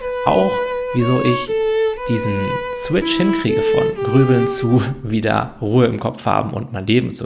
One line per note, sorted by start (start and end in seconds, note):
0.00 0.98 B4
0.98 1.47 C#5
1.47 1.97 A4
1.97 2.96 B4
3.00 3.46 E4
3.46 3.95 A4
3.95 4.94 G4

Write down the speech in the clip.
auch wieso ich diesen Switch hinkriege von Grübeln zu wieder Ruhe im Kopf haben und mein Leben zu